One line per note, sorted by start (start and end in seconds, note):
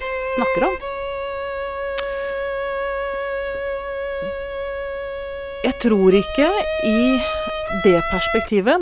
0.00 0.79 C5
0.79 6.10 C#5
6.10 7.67 D#5
7.67 8.46 E5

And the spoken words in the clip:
snakker om. Jeg tror ikke i det perspektivet,